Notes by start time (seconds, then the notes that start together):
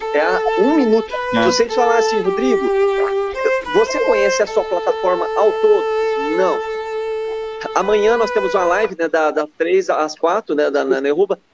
0.00 A4
1.09 B4
1.68 A4
2.24 G4
3.34 C5
3.64 B4
3.87 C5
4.46 A4
7.80 B4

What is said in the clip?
É a um minuto. É. Se vocês falarem assim, Rodrigo, você conhece a sua plataforma ao todo? Não. Amanhã nós temos uma live né, da, da 3 às 4, né, da, na Neruba,